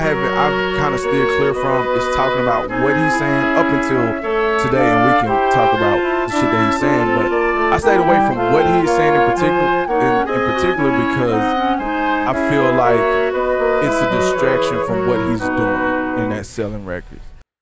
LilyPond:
<<
  \new Staff \with { instrumentName = "flute" } { \time 4/4 \tempo 4 = 117 cis''2. dis''4~ | dis''4~ dis''16 gis''4 e''4.~ e''16~ | e''4~ e''16 f''4 g''4 a''8.~ | a''2.~ a''16 g''8.~ |
g''16 f''8 g''8 f''4 gis''4 fis''8. | gis''2 fis''4 gis''4 | e''2 dis''4 e''8 dis''8 | cis''2 b'2 | }
  \new Staff \with { instrumentName = "oboe" } { \time 4/4 ais'2 cis''4 b'4~ | b'4~ b'16 gis'2~ gis'8.~ | gis'16 cis''4 d''4 c''4.~ c''16~ | c''16 e''4 a'4 d''4 g'8.~ |
g'16 c''4 cis''4 c''4 cis''8. | dis''4 cis''4 dis''4 c''4 | gis'4 cis''4 b'2~ | b'4 ais'4 fis'2 | }
  \new Staff \with { instrumentName = "clarinet" } { \time 4/4 fis'1~ | fis'4~ fis'16 dis'8. e'2~ | e'16 a'2 g'4 f'8.~ | f'16 e'4 f'2 e'8.~ |
e'16 f'2. dis'8 cis'16 | gis'8 fis'8 e'4 dis'8 cis'8 dis'4 | e'4 fis'2 e'8 fis'8 | gis'4 fis'8 e'8 dis'2 | }
  \new Staff \with { instrumentName = "bassoon" } { \time 4/4 fis2 ais4 b4~ | b4~ b16 c'4 cis'4.~ cis'16~ | cis'16 a4 d'4 e'4 f'8 e'16~ | e'16 d'8 cis'8 d'8 c'8 ais8 a8 ais8 g16~ |
g16 a4 ais4 f4 ais8. | c'4 cis'4 c'4 gis4 | cis'8 b8 ais4 b8 ais8 gis8 fis8 | e4 fis4 b,2 | }
>>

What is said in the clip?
haven't I've kind of steered clear from is talking about what he's saying up until today, and we can talk about the shit that he's saying. But I stayed away from what he is saying in particular in in particular because I feel like it's a distraction from what he's doing and that's selling records.